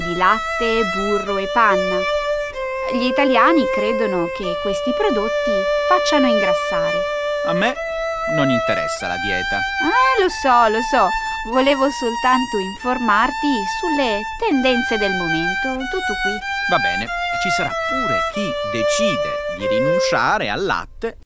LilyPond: \new Staff \with { instrumentName = "violin" } { \time 4/4 \tempo 4 = 95 e''2 d''2 | c''2. d''4~ | d''1~ | d''16 e''2 g''4.~ g''16~ |
g''16 a''2 ais''4.~ ais''16~ | ais''16 a''2~ a''8. g''4~ | g''4 fis''4 g''4 f''4 | e''4 d''2 c''4 | }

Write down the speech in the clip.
di latte, burro e panna. Gli italiani credono che questi prodotti facciano ingrassare. A me non interessa la dieta. Ah, lo so, lo so. Volevo soltanto informarti sulle tendenze del momento. Tutto qui. Va bene, ci sarà pure chi decide di rinunciare al latte